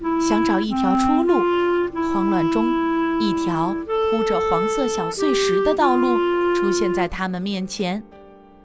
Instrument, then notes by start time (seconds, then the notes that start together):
clarinet
0.00 E4
0.67 C4
1.24 F4
1.92 E4
3.85 A4
5.16 G4
5.78 F4